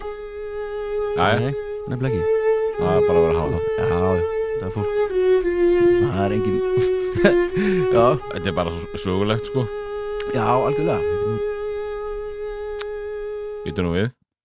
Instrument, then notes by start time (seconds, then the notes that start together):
viola
0.00 G#4
2.05 A4
2.73 G#4
3.40 A4
4.77 G#4
5.10 F#4
5.42 F4
6.14 F#4
7.15 F4
7.49 F#4
8.19 G#4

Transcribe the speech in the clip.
Nei, nefnilega ekki. Það er bara að vera að hafa það. Já, já, það er fólk Það er engin Já, Þetta er bara sögulegt, sko. Já, algjörlega Ég get nú Býtu nú við